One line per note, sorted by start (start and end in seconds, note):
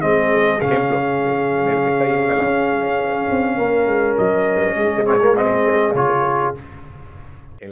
0.00 0.61 G#3
0.00 0.59 C4
0.00 3.56 G#4
0.00 0.60 D#5
0.60 2.38 C#3
0.60 5.04 C#4
0.60 4.17 F5
2.38 3.27 C#4
3.30 3.57 C4
3.56 3.86 A#3
3.56 4.75 A#4
3.86 4.16 G#3
4.17 4.74 F#3
4.17 5.06 D#5
4.74 5.93 G#3
4.74 6.58 G#4
5.04 5.19 C4
5.04 5.35 C#5
5.21 5.34 A#3
5.34 5.93 C4
5.34 5.95 D#5
5.93 6.53 C#3
5.93 6.55 F4
5.93 6.54 C#5